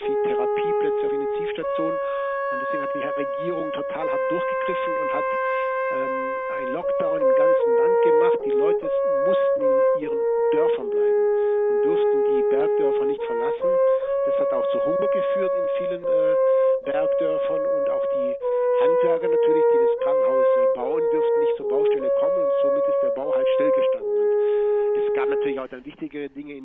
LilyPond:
\new Staff \with { instrumentName = "horn" } { \time 4/4 \tempo 4 = 75 gis'2 cis''2~ | cis''4 c''2.~ | c''8 cis''8 c''8 ais'4 gis'8 cis''4 | c''8 ais'4 gis'2~ gis'8~ |
gis'8 ais'8 c''8 cis''2~ cis''8 | c''4 cis''2 b'4 | ais'4 c''4 ais'4 gis'8 cis''8~ | cis''4 c''4 gis'2 | }